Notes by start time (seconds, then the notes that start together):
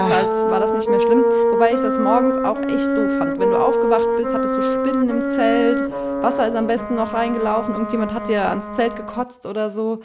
0.00 A3
0.85 A#3
1.69 C4
2.52 C#4
3.38 A#3
4.21 C4
5.07 C#4
5.89 C#3
6.75 G#3